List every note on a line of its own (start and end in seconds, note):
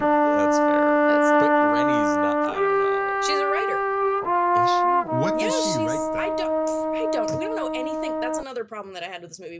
0.00 2.53 D4
2.54 4.23 G4
4.24 5.06 F4
5.06 8.43 D#4